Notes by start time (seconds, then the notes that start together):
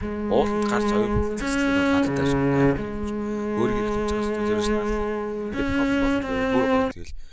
0.01 G#3
1.40 C#4
2.06 C#3
2.77 G#3
5.53 C#4
6.22 C4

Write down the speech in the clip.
ууланд гарч оюун бодлоо зэгслэх нь бол надад absolute амар кайф гэж өөрийгөө ихлүүлж байгаа зүйл дээрээс ганцлаар тэгээд кофе мофи байвал бүр гоё. Тэгэл